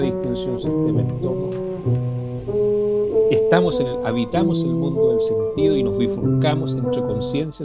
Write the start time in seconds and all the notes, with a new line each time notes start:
0.00 F#3
0.63 D#3
0.93 B2
1.21 F#3
1.84 B2
2.47 G#3
3.11 A3
3.70 B3
4.33 E3
4.93 A3
5.56 G3
6.22 C3
6.83 B3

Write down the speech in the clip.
distinción sistema-entorno. Estamos en el, habitamos el mundo del sentido y nos bifurcamos entre conciencia,